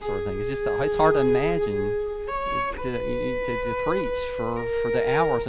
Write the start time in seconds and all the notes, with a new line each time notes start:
0.01 G#4
2.27 C#5
2.76 B4
4.56 A#4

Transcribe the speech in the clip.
sort of thing. It's just it's hard to imagine to, to, to preach for, for the hours